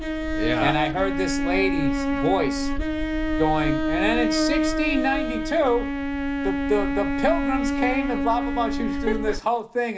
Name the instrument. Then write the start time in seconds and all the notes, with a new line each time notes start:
viola
0.00 D#4
0.94 C#4
2.79 D#4
5.62 C#4